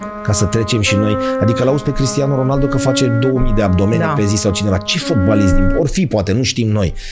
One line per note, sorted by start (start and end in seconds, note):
0.00 0.83 G#3
0.84 1.67 C4
1.67 2.51 G#3
2.52 3.34 C#4
3.34 4.98 G#3
4.98 5.82 C#4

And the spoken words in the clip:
ca să trecem și noi. Adică l-auzi pe Cristiano Ronaldo că face 2000 de abdomene Da. pe zi sau cineva. Ce fotbalist din... Or fi, poate, nu știm noi.